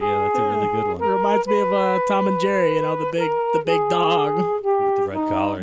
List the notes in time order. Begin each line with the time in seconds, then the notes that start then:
0.00 G#4
0.99 A#4
1.45 B4
3.16 A#4
3.64 G#4
4.61 G4
5.10 D#4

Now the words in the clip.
Yeah, that's a really good one Reminds me of uh, Tom and Jerry, you know, the big the big dog with the red collar.